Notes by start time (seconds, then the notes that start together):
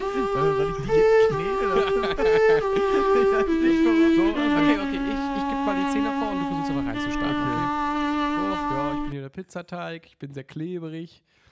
0.00 G4
0.88 A4
1.30 G4
2.18 A4
2.60 G4
3.47 E4
4.35 D4
4.78 C#4
6.93 D4